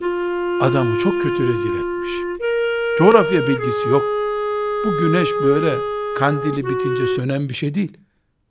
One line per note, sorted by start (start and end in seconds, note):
0.01 2.39 F4
2.39 3.58 A#4
3.58 6.58 G#4
6.62 7.19 F#4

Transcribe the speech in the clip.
adamı çok kötü rezil etmiş. Coğrafya bilgisi yok. Bu güneş böyle kandili bitince sönen bir şey değil.